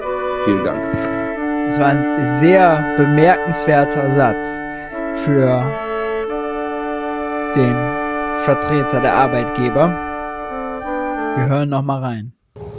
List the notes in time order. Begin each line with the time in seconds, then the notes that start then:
0.00 B3 F#4 B4 D5
0.68 C#4 E4 A4 E5
1.34 D4 F#5
2.70 D3
4.89 C#4 E4 E5
5.59 A3 A4 C#5
6.26 D4 D5 F#5
10.48 C4
10.79 B3 D4 G5
11.15 A3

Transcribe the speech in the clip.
Vielen Dank. Es war ein sehr bemerkenswerter Satz für den Vertreter der Arbeitgeber. Wir hören noch mal rein.